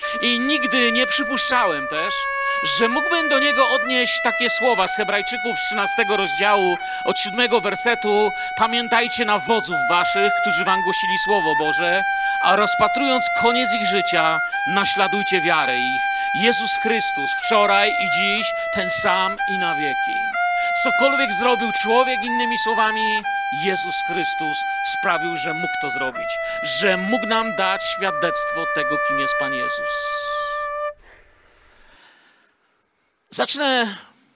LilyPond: \new Staff \with { instrumentName = "trumpet" } { \time 4/4 \tempo 4 = 62 d''2 cis''4 d''4 | e''4 fis''4 g''4 fis''4~ | fis''2 f''4 a''4 | g''4 f''2 g''4~ |
g''2 f''4 e''4 | g''4 f''4 g''4 a''4 | g''2 fis''4 e''4~ | e''4 d''2. | }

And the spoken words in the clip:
I nigdy nie przypuszczałem też, że mógłbym do niego odnieść takie słowa z Hebrajczyków z 13 rozdziału od 7 wersetu. Pamiętajcie na wodzów waszych, którzy wam głosili Słowo Boże, a rozpatrując koniec ich życia, naśladujcie wiarę ich. Jezus Chrystus wczoraj i dziś ten sam i na wieki. Cokolwiek zrobił człowiek, innymi słowami, Jezus Chrystus sprawił, że mógł to zrobić, że mógł nam dać świadectwo tego, kim jest Pan Jezus. Zacznę